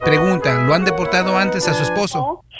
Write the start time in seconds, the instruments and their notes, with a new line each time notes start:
0.00 tuba B3, trombone F#4, horn B4, trumpet D#5
0.41 tuba G#3, trombone G#4, trumpet E5
0.80 tuba A#3, trombone F#4, horn C#5, trumpet F#5
1.04 trombone E4
1.19 tuba B3, trombone D#4, horn B4
1.61 tuba F3, trombone D4, trumpet G#5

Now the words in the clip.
Pregunta, ¿lo han deportado antes a su esposo?